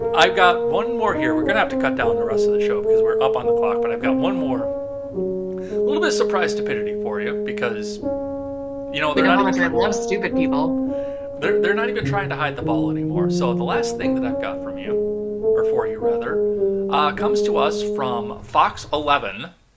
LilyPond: \new Staff \with { instrumentName = "tuba" } { \time 4/4 \tempo 4 = 105 ais2 dis'8 cis'8 c'8 ais8 | gis4 a4 ais4 c'4 | cis'4 fis4 gis2~ | gis2 cis'2 |
c'4 ais4 c'4 cis'4 | gis4 cis4 dis4 f4 | ais8 c'8 cis'4 gis4 a4 | ais8 gis8 g4 gis2 | }